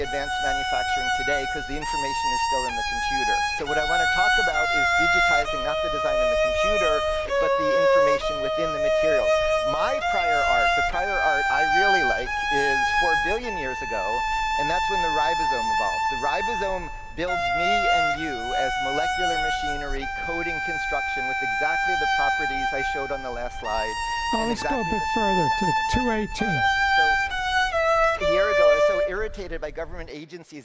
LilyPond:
\new Staff \with { instrumentName = "violin" } { \time 4/4 \tempo 4 = 66 fis''2 ais''4 gis''4 | fis''4 f''4 dis''2 | cis''4 dis''2 f''4 | g''4. gis''4~ gis''16 a''4~ a''16~ |
a''2. f''4 | fis''2 g''2~ | g''2 ais''4 a''4~ | a''4 g''4 fis''8 e''8 d''4 | }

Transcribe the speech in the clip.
advanced manufacturing today because the information is still in the computer. So, what I want to talk about is digitizing not the design in the computer, but the information within the materials. My prior art, the prior art I really like, is 4 billion years ago, and that's when the ribosome evolved. The ribosome builds me and you as molecular machinery, coding construction with exactly the properties I showed on the last slide. Oh, let's exactly go a bit further to 218. So, a year ago, I was so irritated by government agencies